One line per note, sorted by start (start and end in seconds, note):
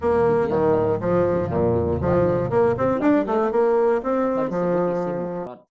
0.01 0.48 A#3
0.48 0.98 D#3
1.00 1.49 F3
1.49 1.99 A#2
2.00 2.50 F3
2.50 2.75 A#3
2.77 3.00 C4
3.00 3.25 D4
3.26 3.51 A3
3.51 4.01 A#3
4.02 4.50 C4
4.50 5.47 F3